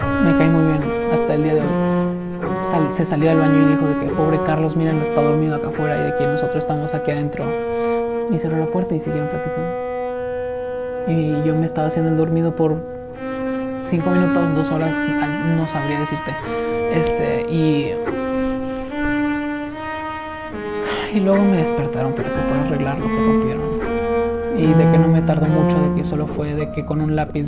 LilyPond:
\new Staff \with { instrumentName = "double bass" } { \time 4/4 \tempo 4 = 73 cis'4 ais4 f4 fis4 | cis'4 fis4 ais4 b4~ | b4 ais2 b4~ | b1 |
c'4 cis'4 d'4 dis'4 | ais2 c'4 d'4 | dis'4 gis4 ais4 c'4 | a4 ais4 e4 f4 | }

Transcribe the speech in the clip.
me cae muy bien hasta el día de hoy se salió del baño y dijo de que pobre Carlos, lo está dormido acá afuera y de que nosotros estamos aquí adentro. Y cerró la puerta y siguieron platicando. Y yo me estaba haciendo el dormido por cinco minutos, dos horas, no sabría decirte. Este, y. Y luego me despertaron para que fuera a arreglar lo que rompieron y de que no me tardó mucho, de que solo fue de que con un lápiz,